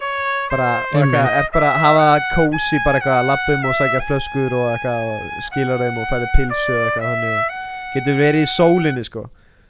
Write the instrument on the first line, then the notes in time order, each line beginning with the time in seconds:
trumpet
0.00 C#5
0.49 C5
1.00 C#5
1.23 D#5
1.52 E5
1.98 F#5
2.51 G#5
3.01 F#5
3.63 E5
3.99 G#5
5.51 F#5
6.49 D5
7.00 E5
7.49 F#5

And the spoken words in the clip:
Bara, og eitthvað, ert bara að hafa kósi bara eitthvað að lappum og sækja flöskur og eitthvað og skilar þeim og færi pilsu eða eitthvað þannig og getur verið í sólinni sko.